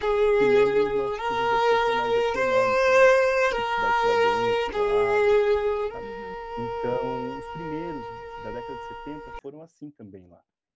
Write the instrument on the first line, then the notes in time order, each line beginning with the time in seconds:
violin
0.01 G#4
1.18 A#4
2.34 C5
3.51 A#4
4.72 G#4
5.90 A#4